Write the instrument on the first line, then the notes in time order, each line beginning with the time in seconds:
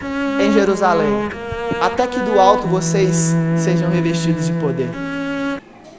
cello
0.01 C#4
0.64 G#3
1.32 A#3
1.99 B3
2.63 E3
4.93 C#4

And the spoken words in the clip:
em Jerusalém, até que do alto vocês sejam revestidos de poder.